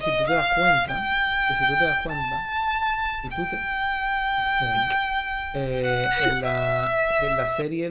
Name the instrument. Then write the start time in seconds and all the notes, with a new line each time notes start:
violin
0.00 D#5
0.27 F5
0.88 G5
2.08 A5
3.31 G5
5.82 F#5
6.44 E5